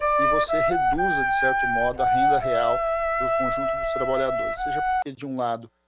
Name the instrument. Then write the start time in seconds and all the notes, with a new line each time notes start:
flute
0.00 D5
0.47 E5
0.70 F#5
0.96 G5
1.96 F#5
2.40 E5
4.56 F#5